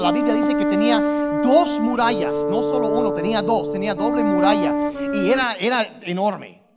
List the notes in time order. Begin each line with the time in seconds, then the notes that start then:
0.00 D4
1.99 D3
3.95 D4
4.93 C#4